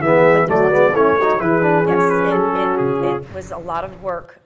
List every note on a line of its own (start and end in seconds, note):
0.00 0.46 E3
0.00 0.47 B3
0.00 0.46 G#4
0.00 0.47 E5
0.46 0.70 F#3
0.46 0.69 A3
0.46 0.92 F#4
0.46 0.95 D5
0.69 0.92 G#3
0.69 0.92 B3
0.92 1.38 A3
0.92 1.19 C#4
0.92 1.15 E4
0.92 1.40 C#5
1.18 1.39 D#4
1.18 1.40 F#4
1.39 1.87 E3
1.39 1.61 E4
1.39 2.52 G#4
1.39 1.86 B4
1.61 1.84 D4
1.84 2.33 F3
1.84 3.22 C#4
1.84 2.09 C#5
2.09 2.31 B4
2.31 2.79 F#3
2.31 2.77 A4
2.52 2.99 F#4
2.77 3.26 C#3
2.77 3.23 G#4
2.99 3.22 F4